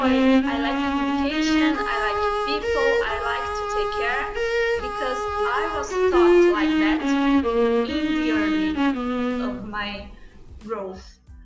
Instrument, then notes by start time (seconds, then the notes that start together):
viola
0.00 C4
0.41 C#4
1.30 D#4
1.74 G#4
2.62 A#4
3.06 G#4
4.35 A#4
4.79 G#4
5.90 F#4
6.11 F4
6.54 D#4
7.00 C#4
7.43 A#3
7.88 D#4
8.75 C#4
8.93 B3